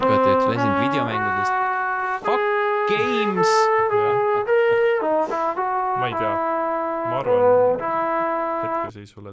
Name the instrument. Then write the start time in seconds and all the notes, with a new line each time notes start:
trombone
0.00 C4
0.54 C#4
1.10 F#4
2.24 G#4
3.35 A4
3.89 G#4
4.46 A#4
5.01 D#4
5.30 E4
5.56 F#4
6.11 E4
7.23 B3
7.79 E4